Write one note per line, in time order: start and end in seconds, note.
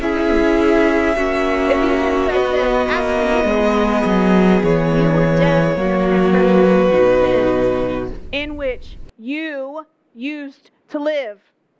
0.00 1.15 C#4
0.00 1.16 E4
0.00 1.16 G#4
0.00 2.31 E5
1.16 2.30 A#3
1.16 2.31 C#4
1.16 3.47 F#4
2.30 2.88 B3
2.30 5.76 B3
2.30 4.62 D#5
2.89 3.44 A#3
3.44 4.02 G#3
3.44 5.78 G#4
4.05 4.62 F#3
4.63 5.76 E3
4.63 6.32 C#5
5.76 6.91 F#3
5.76 6.91 A#3
5.76 8.09 F#4
6.32 8.05 B4
6.93 8.09 B2
6.93 8.08 D#4